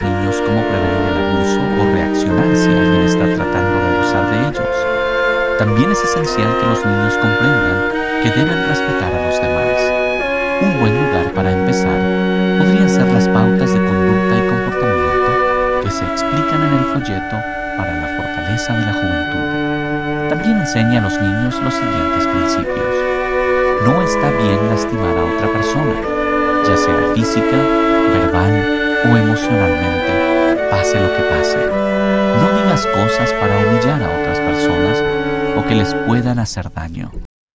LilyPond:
<<
  \new Staff \with { instrumentName = "oboe" } { \time 4/4 \tempo 4 = 53 ais'2 c''4 ais'4 | f''4 d''8 dis''8 f''4 fis''4 | gis''2 fis''2 | cis''4 d''4 e''4 fis''4~ |
fis''2. e''4 | d''2 cis''4 d''4 | e''4 fis''4 g''4 fis''4 | e''2 fis''2 | }
  \new Staff \with { instrumentName = "horn" } { \time 4/4 f'4 g'4 a'4 f'4 | c''4 ais'2. | dis''4 cis''8 gis'8 ais'2~ | ais'4 b'4 a'2~ |
a'1 | b'2 a'4. gis'8 | a'2 b'8 cis''8 d''4~ | d''4 cis''8 b'8 a'2 | }
  \new Staff \with { instrumentName = "cello" } { \time 4/4 d'4. dis'4. d'4 | f'2. dis'8 fis'8~ | fis'4 f'4 cis'2 | fis'2 e'4 d'4~ |
d'2. e'4 | fis'4 e'2 d'4 | e'4 d'4. e'8 fis'4 | b'4 a'4 d'4 cis'4 | }
  \new Staff \with { instrumentName = "cello" } { \time 4/4 ais8 a8 g4 f4 ais,4 | a4 ais8 c'8 d'4 dis'8 cis'8 | b4 cis'4 fis2~ | fis4 b4 cis'4 d'4~ |
d'4 d4 d'4 cis'4 | b4 gis4 a4 b4 | cis'4 d'4 b4 a4 | g4 a4 d2 | }
>>